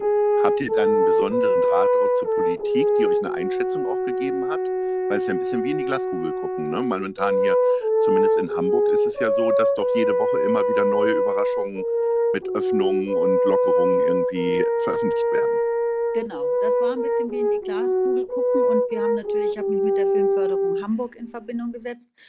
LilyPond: \new Staff \with { instrumentName = "horn" } { \time 4/4 \tempo 4 = 92 gis'4 a'4 b'4. a'8 | gis'4 fis'2.~ | fis'2. b'4 | a'4 gis'4 cis''4 b'4~ |
b'2 ais'4 fis'4 | b'2 ais'2~ | ais'4 b'4 ais'8 gis'8 fis'4 | b'4 ais'8 gis'8 g'2 | }